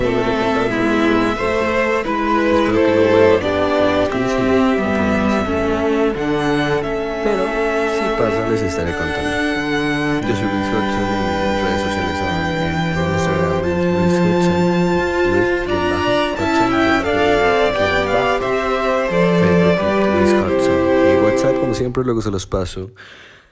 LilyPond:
<<
  \new Staff \with { instrumentName = "violin" } { \time 4/4 \tempo 4 = 88 e''2. b'4 | c''4 d''4 e''2~ | e''4 fis''4 e''2~ | e''4 fis''2 g''4~ |
g''1 | a''2. ais''4 | a''8 g''8 f''4 g''8 f''8 e''4 | d''2 c''2 | }
  \new Staff \with { instrumentName = "violin" } { \time 4/4 a'4 e'4 c''4 b'4 | a'4 g'2. | a'1~ | a'2. b'4~ |
b'2. c''4~ | c''2. d''4 | e''4 d''2 c''4~ | c''4 b'4 g'2 | }
  \new Staff \with { instrumentName = "viola" } { \time 4/4 c'4 b4 a4 e'4~ | e'4 d'4 c'4 b4 | cis'4 d'4 cis'2~ | cis'4 d'2.~ |
d'2. g'4 | f'1 | e'4 a'4 g'2 | a'4 g'8 f'8 e'2 | }
  \new Staff \with { instrumentName = "cello" } { \time 4/4 a4 gis4 a4 gis4 | a4 b4 c'4 g4 | a4 d4 a2~ | a4 d'4 d4 g4~ |
g2 e2 | f2 f'4 d'4 | cis'4 d'8 c'8 b4 c'4 | f4 g4 c2 | }
>>